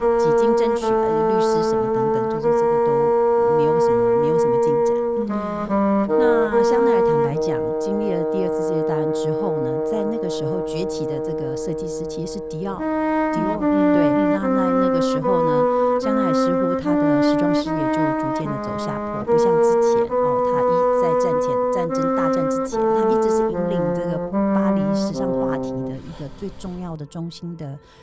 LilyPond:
\new Staff \with { instrumentName = "bassoon" } { \time 4/4 \tempo 4 = 74 ais4 a2 ais4~ | ais2~ ais8 gis8 g8 dis8 | ais4 dis2.~ | dis2.~ dis8. dis'16~ |
dis'8. d'4 c'4 b4 c'16~ | c'8. d'4 dis'4 gis4 ais16~ | ais8. b2~ b16 c'4 | a4 f4 g4 c4 | }